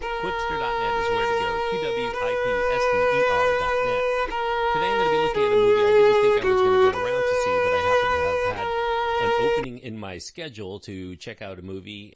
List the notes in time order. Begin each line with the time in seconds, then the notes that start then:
0.01 A#4
2.13 B4
4.30 A#4
5.34 G#4
6.43 F#4
6.93 B4
8.56 A#4